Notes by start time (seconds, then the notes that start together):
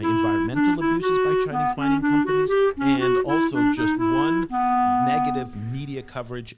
0.00 E4
0.51 D4
0.78 E4
0.99 F#4
1.49 B3
1.77 C#4
2.00 D4
2.24 F#4
2.47 G4
2.76 C#4
2.98 F#4
3.25 E4
3.51 D4
3.75 D#4
3.97 E4
4.49 B3